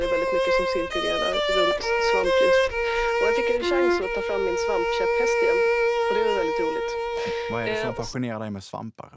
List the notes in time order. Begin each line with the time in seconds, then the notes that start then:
0.01 C5
0.90 D#5
1.33 D5
1.82 A#4
2.24 C5
2.69 A#4
3.61 F4
4.02 A#4